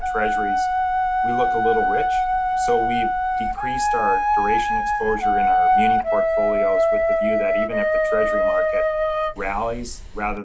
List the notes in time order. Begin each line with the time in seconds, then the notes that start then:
0.00 F#5
3.56 G#5
5.19 F#5
6.03 E5
7.68 D#5